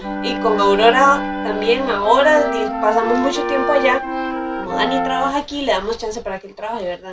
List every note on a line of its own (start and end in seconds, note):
0.00 2.00 G3
0.00 2.01 D4
0.00 2.00 B4
0.00 2.01 G5
2.00 2.32 C4
2.00 3.00 C4
2.00 2.70 G4
2.00 2.66 E5
2.32 2.66 A#3
2.66 3.32 A3
2.66 3.34 A4
2.66 3.32 F5
3.00 4.00 F4
3.32 3.99 A#3
3.32 4.00 D5
3.32 4.67 G5
4.01 4.67 C4
4.01 4.67 E4
4.01 4.34 C5
4.34 4.67 A#4
4.67 5.34 F3
4.67 5.33 C4
4.67 5.34 A4
4.67 5.35 F5